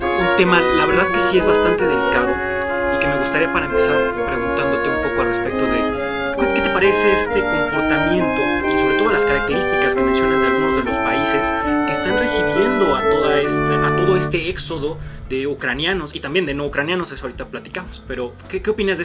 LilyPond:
<<
  \new Staff \with { instrumentName = "oboe" } { \time 4/4 \tempo 4 = 134 cis''4 dis''4 cis''4 b'4 | ais'4 gis'2.~ | gis'16 c''4 cis''2~ cis''8.~ | cis''16 dis''4 f''4 g''4 gis''8.~ |
gis''16 f''4 g''4 gis''4 g''8.~ | g''16 f''4 g''4 e''4.~ e''16~ | e''16 g''4.~ g''16 fis''2 | e''2 d''2 | }
  \new Staff \with { instrumentName = "trumpet" } { \time 4/4 gis'8 ais'8 b'4. ais'8 gis'4 | fis'2 f'2~ | f'2.~ f'16 ais'8.~ | ais'16 gis'2 ais'4 c''8.~ |
c''16 ais'2 c''4.~ c''16~ | c''4~ c''16 d''4 c''4.~ c''16~ | c''16 a'2~ a'8. b'4~ | b'4 a'8 g'8 fis'2 | }
  \new Staff \with { instrumentName = "horn" } { \time 4/4 f'4 fis'4. f'8 dis'4 | cis'1~ | cis'16 c'4 ais8 cis'4 dis'8 f'8.~ | f'16 dis'4 cis'2 dis'8.~ |
dis'16 d'4 dis'4. f'8 g'8.~ | g'16 gis'4 g'2~ g'8.~ | g'16 e'4.~ e'16 d'2~ | d'4 cis'4 a2 | }
  \new Staff \with { instrumentName = "tuba" } { \time 4/4 cis'4 b4 fis4 gis4 | ais8 b8 cis'2.~ | cis'16 a4 ais2~ ais8.~ | ais16 c'4 cis'4 g4 gis8.~ |
gis16 ais4 dis'8 d'8 c'8 d'8 dis'8.~ | dis'16 gis4 b4 c'4.~ c'16~ | c'16 cis'4.~ cis'16 d'8 cis'8 b8 a8 | g4 a4 d2 | }
>>